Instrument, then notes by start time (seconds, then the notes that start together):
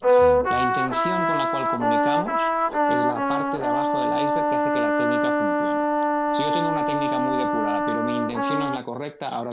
trombone
0.02 B3
0.44 F#4
0.91 E4
1.80 D4
2.26 E4
2.73 D4
3.15 C#4
3.60 D4
8.35 C#4